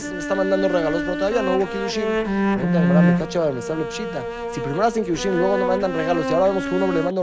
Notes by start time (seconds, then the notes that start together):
0.00 D4
1.29 C4
1.62 A#3
1.93 A3
2.26 G3
2.61 F3
3.20 A#3
5.16 B3
5.81 C4
6.47 C#4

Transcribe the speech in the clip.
se está mandando regalos, pero todavía no hubo kidushin. Pregunta me caché me pshita. Si primero hacen kidushin y luego no mandan regalos y ahora vemos que un hombre le manda